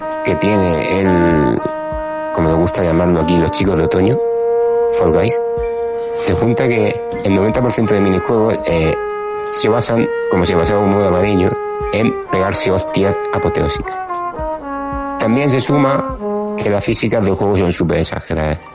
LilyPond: \new Staff \with { instrumentName = "trombone" } { \time 4/4 \tempo 4 = 115 dis'2 d'4 dis'4~ | dis'2 d'4 ais4~ | ais1~ | ais2 dis'4 gis'4 |
dis'4 gis'2 ais'4 | gis'2. g'8 f'8 | dis'4 gis'4. fis'8 f'8 dis'8 | cis'2 c'4 gis4 | }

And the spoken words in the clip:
que tiene el, como me gusta llamarlo aquí, los chicos de otoño, Fall Guys, se junta que el 90% de minijuegos eh, se basan, como se basaba un modo amarillo, en pegarse hostias apoteósicas. También se suma que las físicas del juego son súper exageradas.